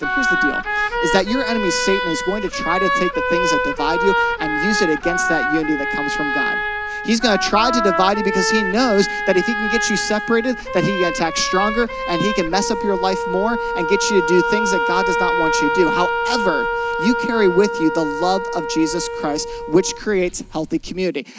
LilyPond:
\new Staff \with { instrumentName = "oboe" } { \time 4/4 \tempo 4 = 96 fis'4 gis'8 ais'8 b'2 | cis''4 b'4 ais'4 gis'4 | fis'4 gis'2~ gis'8 fis'8 | e'4 a'4 gis'2~ |
gis'4 c''4 cis''4 c''4 | ais'1~ | ais'1~ | ais'1 | }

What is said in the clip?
And here's the deal is that your enemy Satan is going to try to take the things that divide you and use it against that unity that comes from God. He's going to try to divide you because he knows that if he can get you separated, that he can attack stronger and he can mess up your life more and get you to do things that God does not want you to do. However, you carry with you the love of Jesus Christ, which creates healthy community.